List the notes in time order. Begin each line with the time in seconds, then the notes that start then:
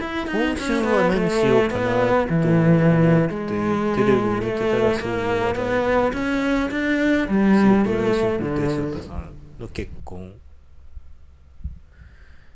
0.00 E4
0.26 D#4
0.59 C#4
0.83 B3
1.13 A3
1.70 B3
2.29 E3
3.29 G#3
4.42 A3
4.99 A#3
5.55 B3
6.12 C#4
6.70 D4
7.28 G3
7.85 A3
8.39 D3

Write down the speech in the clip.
今週は何しようかなと思ってテレビ見てたらそういう話題になってた。春風亭昇太さんの結婚。